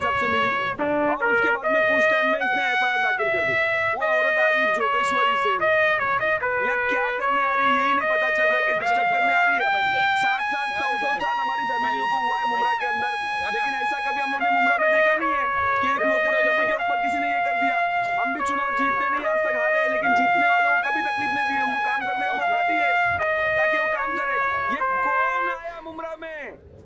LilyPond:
\new Staff \with { instrumentName = "trumpet" } { \time 4/4 \tempo 4 = 75 cis''4 d'8 ais'8 dis''4 fis''4 | e''4 dis''4 cis''4 dis''8 cis''16 dis''16 | b'4 cis''4 dis''4 f''4 | g''4 gis''4 ais''2 |
gis''2 f''8 dis''8 cis''4 | dis''4 f''2 cis''4 | dis''4 f''4 gis''4. fis''8 | f''4 dis''4 cis''4 c''4 | }